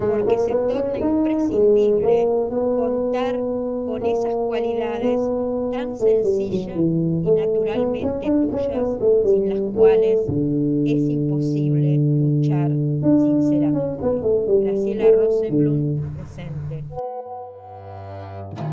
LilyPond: \new Staff \with { instrumentName = "tuba" } { \time 4/4 \tempo 4 = 120 gis8 ais8 b8 cis'8 dis'4 gis4 | ais4 b2. | ais2 b2 | a8 g8 fis8 e4 a4 b8 |
cis'8 d'8 cis'8 b8 a8 g4 a8~ | a8 d2.~ d8~ | d2 d'4. cis'8 | b8 a8 g4 a4 d4 | }